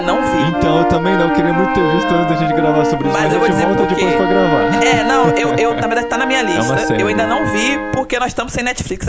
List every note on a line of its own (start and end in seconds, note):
0.00 0.50 C4
0.00 0.51 D#4
0.00 0.74 C5
0.00 0.50 G#5
0.50 1.00 D4
0.50 1.00 F4
0.50 1.01 F5
0.74 1.48 A#4
1.00 2.48 D#4
1.00 1.27 D#4
1.00 2.01 G5
1.27 1.51 D4
1.51 1.75 C4
1.51 2.50 C5
1.78 2.02 A#3
2.01 2.49 G#3
2.01 3.00 F5
2.48 2.98 A#3
2.48 2.98 D4
2.48 7.08 A#4
2.99 3.25 D#3
2.99 3.98 D#4
2.99 4.01 G5
3.26 3.48 F3
3.48 3.72 G3
3.72 3.97 D#3
3.99 6.10 A#3
3.99 6.09 D4
3.99 6.09 F5
6.09 8.08 D#4
6.09 6.58 D#4
6.09 7.07 G5
6.58 7.07 D#3
7.07 8.06 G#3
7.07 8.07 G#4
7.07 8.06 C5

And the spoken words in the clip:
não vi. Então, eu também não. Eu queria muito ter visto antes da gente gravar sobre isso, Mas mas, a gente volta depois pra gravar. É, não, eu, eu na verdade tá na minha lista. uma série. eu ainda não vi porque nós estamos sem Netflix